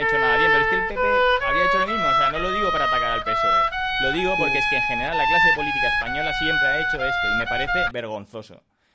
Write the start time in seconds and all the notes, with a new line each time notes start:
0.00 A4
0.95 B4
1.40 C#5
1.86 E5
2.34 D#5
3.25 E5
3.71 F#5
4.17 G#5
5.12 A5
5.58 G#5
6.05 F#5
6.98 F5
7.45 F#5
7.66 F5